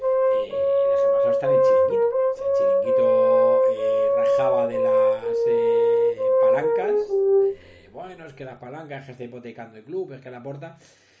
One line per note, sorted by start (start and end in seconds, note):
0.00 0.47 C5
0.49 1.42 C#5
1.42 1.89 C5
1.89 2.11 A#4
2.11 2.35 C5
2.37 2.84 C#5
2.84 3.76 C5
3.76 4.70 C#5
4.71 5.18 C5
5.22 6.16 A#4
6.16 6.61 C5
6.61 6.81 A#4
6.81 7.05 G#4
7.08 7.55 G4